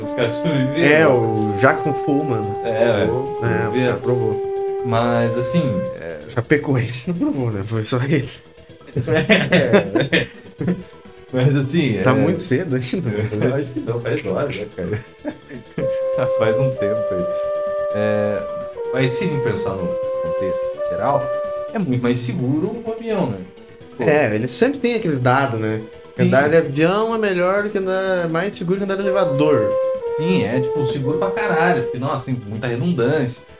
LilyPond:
\new Staff \with { instrumentName = "horn" } { \time 4/4 \tempo 4 = 60 d'4 g'2 gis'4 | g'4 c''4 ais'2~ | ais'1~ | ais'2.~ ais'8. c''16~ |
c''8. d''2 ais'4 c''16~ | c''8. d''4 ais'2~ ais'16~ | ais'1~ | ais'4 c''4 ais'8 a'8 ais'4 | }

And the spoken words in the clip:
os caras sobreviveram. É, o Jackson Full, mano. É, é, Provou. É, o cara provou. Mas assim, é, Chapecoense não provou, né? Foi só esse. mas assim. Tá é- muito cedo ainda. Eu acho que não, faz horas, né, cara? Já faz um tempo aí. É, mas se pensar no contexto geral, é muito mais seguro o avião, né? Pô, É, ele sempre tem aquele dado, né? Sim. Andar de avião é melhor do que andar. mais seguro que andar de elevador. Sim, é tipo seguro pra caralho, porque nossa, tem muita redundância.